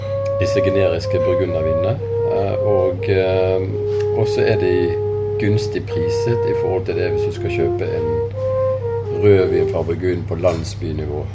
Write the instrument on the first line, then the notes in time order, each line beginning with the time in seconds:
horn
0.00 C#5
1.01 C5
1.45 C#5
1.98 A#4
2.48 C5
2.98 A#4
3.68 G#4
5.87 A#4
6.86 G#4
7.35 F4
7.82 A#4
8.33 C5
8.80 A#4
9.03 G#4
9.30 G4